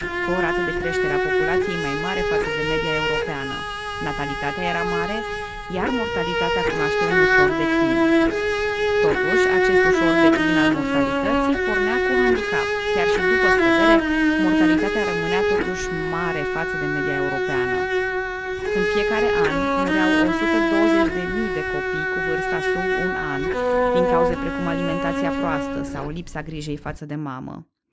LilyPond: \new Staff \with { instrumentName = "cello" } { \time 4/4 \tempo 4 = 74 f'4 fis'4 gis'4 ais'4 | gis'2.~ gis'16 ais'8.~ | ais'16 gis'8 fis'8 e'4 gis'4 fis'8.~ | fis'16 e'8 dis'8 cis'4 fis'4 gis'8.~ |
gis'16 fis'8 e'8 dis'4 gis'4 fis'8.~ | fis'2. gis'4 | cis'8 dis'8 e'4 fis'2~ | fis'4 b4 cis'2 | }